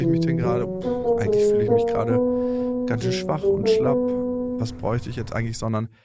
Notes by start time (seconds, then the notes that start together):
0.00 E3
0.42 F#3
0.84 B3
1.03 A#3
1.25 G#3
1.67 A#3
2.08 B3
3.02 F#3
3.42 G3
3.63 A3
3.83 B3